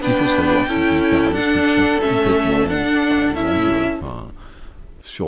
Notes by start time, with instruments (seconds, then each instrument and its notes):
0.00 cello B3, viola D4, violin B4 G5
0.67 cello C#4, viola E4, violin A4
1.31 cello D4, viola D4, violin F#5
2.01 cello A3, viola C#4, violin E5
2.68 cello D4, viola D4, violin F#5
3.34 cello C#4, viola E4, violin E5